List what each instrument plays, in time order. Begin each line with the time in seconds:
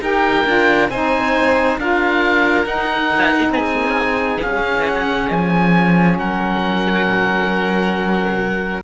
0.00 cello D#4, saxophone G4, violin A#4, oboe G5
0.45 cello D4, saxophone F4
0.88 cello C4, saxophone D#4, violin C5, oboe G#5
1.77 cello D4, saxophone F4, violin A#4, oboe F5
2.64 saxophone D#4, cello D#4, oboe F#5
3.49 cello C4, violin G#4, oboe G#5
4.42 saxophone C#4, cello C#4, oboe F5
4.85 oboe F#5
5.30 cello F3, oboe G#5
6.18 cello F#3, violin A#4, oboe F#5